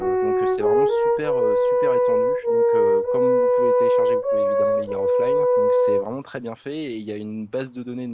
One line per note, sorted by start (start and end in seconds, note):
0.00 0.59 F#4
0.59 0.89 G#4
0.89 1.19 A#4
1.23 2.43 B4
2.43 3.03 A#4
3.03 4.22 B4
4.22 4.83 C#5
4.87 6.06 B4